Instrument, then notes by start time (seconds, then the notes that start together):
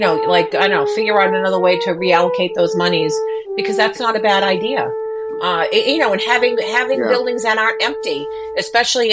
horn
0.00 A4
0.49 G#4
0.97 A4
1.46 A#4
1.96 B4
2.47 A4
3.45 G4
3.95 A4